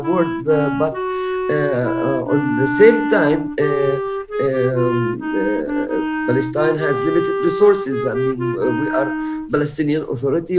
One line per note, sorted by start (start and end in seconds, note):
0.00 0.43 E4
0.43 0.89 C#4
0.91 1.80 F#4
1.80 2.24 E4
2.24 3.58 D4
3.58 4.25 G4
4.28 4.51 G#4
4.51 4.73 G4
4.73 5.17 F4
5.17 5.62 D#4
5.64 5.86 D4
5.86 6.53 D#4
6.53 6.75 F4
6.78 7.88 G4
7.88 8.10 G#4
8.11 8.34 G4
8.37 8.58 F4
8.58 9.48 D#4